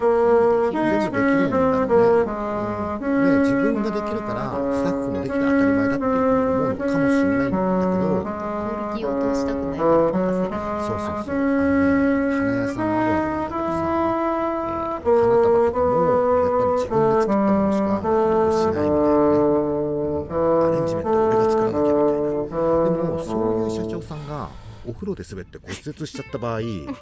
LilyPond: \new Staff \with { instrumentName = "bassoon" } { \time 4/4 \tempo 4 = 80 ais4 dis'8 cis'8 c'8 ais8 gis4 | cis'4 gis4 cis4 cis'4 | c'4 cis'4 fis4 gis4 | cis4 e8 fis8 gis4 cis'4~ |
cis'4 dis'4 e'2 | ais4 b4. a8 g4 | a4 d2 e4 | a4 d4 e4 a,4 | }